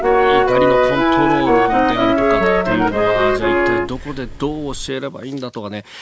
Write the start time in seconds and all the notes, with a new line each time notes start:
0.00 A#3 F#4 C#5 F#5
0.45 B3 B4 D#5
0.93 E4 G#5
1.45 A#3 C#5 F#5
1.68 C4 D#4 D#5
1.93 C#4 E4 E5
2.16 G#4 C#5
2.39 F#3 A4 D#5
2.62 D#4 C5 E5
2.77 A#4 F#5
2.90 G#3 G#4 C5 D#5
3.14 F#4
3.38 C#3 F4 G#4 C#5